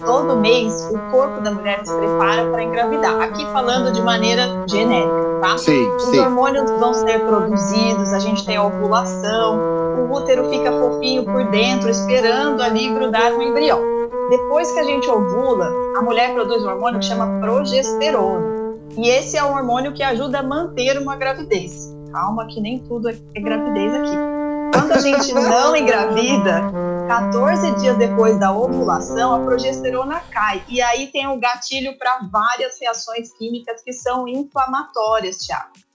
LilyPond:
\new Staff \with { instrumentName = "bassoon" } { \time 4/4 \tempo 4 = 64 e4 gis4 e4 a8 gis8 | fis4 e4 b4 a4 | g4 fis4 e4 d4 | g4 a4 ais4 b4~ |
b2 g4 a4 | d1~ | d4 d'4. cis'8 b8 a8 | g8 f8 g4. f,8 c4 | }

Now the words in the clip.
Todo mês o corpo da mulher se prepara para engravidar. Aqui falando de maneira genérica, tá? Sim. Os sim. hormônios vão ser produzidos, a gente tem a ovulação, o útero fica fofinho por dentro, esperando ali grudar um embrião. Depois que a gente ovula, a mulher produz um hormônio que chama progesterona. E esse é o hormônio que ajuda a manter uma gravidez. Calma, que nem tudo é gravidez aqui. Quando a gente não engravida, 14 dias depois da ovulação, a progesterona cai. E aí tem o um gatilho para várias reações químicas que são inflamatórias, Tiago.